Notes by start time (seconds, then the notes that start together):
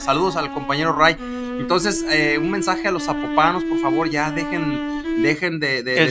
0.00 C#4
1.17 B3
1.79 E4
2.96 D4
3.53 E4
4.15 D4
5.04 E4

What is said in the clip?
saludos al compañero Ray. Entonces, eh, un mensaje a los zapopanos, por favor, ya dejen, dejen de, de- de